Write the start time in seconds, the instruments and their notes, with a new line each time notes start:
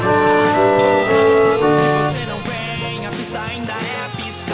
0.00 tuba F#3, trombone D4, horn A4, trumpet D5
0.53 tuba G3, horn B4, trumpet E5
1.05 tuba A3, trombone C#4, horn A4
1.60 tuba D3, trombone F#4, trumpet D5